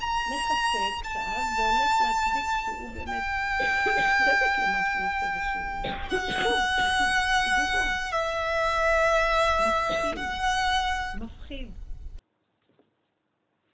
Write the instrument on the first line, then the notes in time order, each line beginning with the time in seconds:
violin
0.00 A#5
1.04 A5
3.06 G5
6.08 F#5
8.12 E5
10.16 F#5